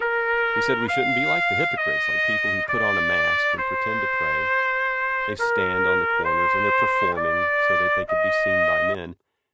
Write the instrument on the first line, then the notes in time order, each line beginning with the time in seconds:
trumpet
0.00 A#4
0.88 F5
1.77 D#5
2.67 D5
3.58 C5
5.39 A#4
6.24 C5
7.16 D5
8.08 D#5